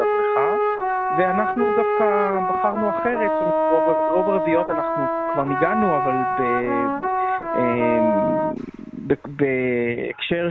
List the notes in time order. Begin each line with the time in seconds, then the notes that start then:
0.00 G#4
0.79 F#4
1.57 G#4
2.32 F#4
2.74 E4
3.14 D#4
4.68 E4
5.46 F#4
6.64 C#4
7.02 F#4
7.41 E4
7.78 D#4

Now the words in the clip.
הבריכה. ואנחנו דווקא בחרנו אחרת, זאת אומרת, רוב, רוב הרביעיות אנחנו כבר ניגענו, אבל ב, אמ, ב, בהקשר